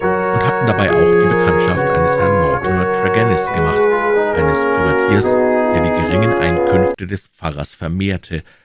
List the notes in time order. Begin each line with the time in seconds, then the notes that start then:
0.00 F#3 F#4 A#4 C#5
0.87 F3 G#4
1.28 A#4
1.73 C#3 F#4 B4
2.18 F4
2.62 F#3 F#4 A#4
3.46 G#3 G#4 B4
3.91 F4
4.15 D#4
4.33 A#3 C#4 A#4
4.79 F#4
5.22 B3 D#4 G#4
5.64 F4
5.88 D#4
6.07 C#4 F4
6.52 B3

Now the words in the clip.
und hatten dabei auch die Bekanntschaft eines Herrn Mortimer Tregennis gemacht, eines Privatiers, der die geringen Einkünfte des Pfarrers vermehrte,